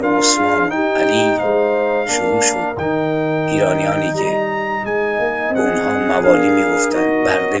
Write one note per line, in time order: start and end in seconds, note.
0.00 0.69 D4
0.00 0.69 F4
0.00 0.34 A#4
0.00 0.70 F5
0.34 0.69 G#4
0.69 2.06 D#4
0.69 1.38 D#4
0.69 1.39 G4
0.69 1.38 G5
1.38 2.07 G#3
1.38 2.07 C5
1.38 2.76 F5
2.06 2.76 A#3
2.06 2.75 D4
2.06 4.15 A#4
2.77 4.13 D#3
2.77 5.55 D#4
2.77 4.15 G5
4.13 4.82 G3
4.13 6.21 D#5
4.13 4.85 A#5
4.84 5.18 G#3
4.84 5.54 G#5
5.18 5.49 A#3
5.49 6.18 C4
5.49 6.23 F#5
5.56 6.94 G#4
6.21 6.89 D4
6.21 7.58 A#4
6.21 6.91 F5
6.89 7.23 D#4
6.89 7.58 F#4
6.89 7.58 D#5
7.24 7.58 C#4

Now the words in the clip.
و عثمان و علی شروع شد. ایرانیانی که به اونها موالی می‌گفتند برده